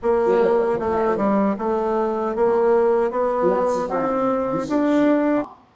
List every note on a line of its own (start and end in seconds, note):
0.02 0.79 A#3
0.79 1.17 A3
1.17 1.55 G3
1.58 2.35 A3
2.35 3.10 A#3
3.10 3.88 B3
3.89 4.66 C4
4.69 5.44 D4